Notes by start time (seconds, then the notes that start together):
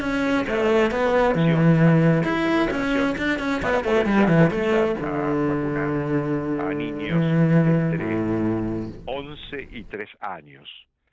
0.00 C#4
0.47 A3
0.90 B3
1.34 E3
2.23 E4
2.70 C#4
3.17 D4
3.39 C#4
3.62 B3
3.84 A3
4.05 G3
4.28 E3
4.50 A3
5.00 D3
7.09 E3
7.98 A2